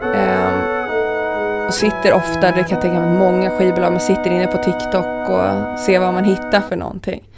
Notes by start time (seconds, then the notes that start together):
0.00 B3 A4 C#5 F#5
0.87 A3 D#4 B4
1.34 G#3
1.78 F#3 E4 G#5
2.23 E3
2.68 B3 D#4 F#5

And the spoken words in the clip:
Ehm, och sitter ofta, det kan jag tänka mig att många skivbolag, man sitter inne på TikTok och ser vad man hittar för någonting.